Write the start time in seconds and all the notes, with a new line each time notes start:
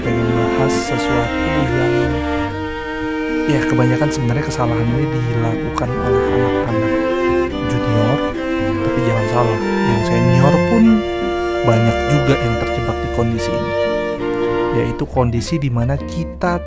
0.00 A3 C4 F4 F5
0.82 A#3 D4 A#4
1.24 C4 D#4
1.67 D4 F4
2.08 A#3 D4
2.51 D#4 G5
4.18 D#3
5.85 B3 G4
6.25 D4
6.67 C4 E4 C5
7.09 F4
7.50 B3 D4 D5
8.32 C4 E4 C5
8.75 A#3
9.17 A3 F4 A5
9.59 G3 A#4
9.99 F3 C5
10.83 A#3 D5 F5
13.36 A#4 D5
14.17 A#2 D4 F4 A#4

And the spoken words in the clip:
pengen bahas sesuatu yang Ya kebanyakan sebenarnya kesalahan ini dilakukan oleh anak-anak junior tapi jangan salah yang senior pun banyak juga yang terjebak di kondisi ini. Yaitu kondisi di mana kita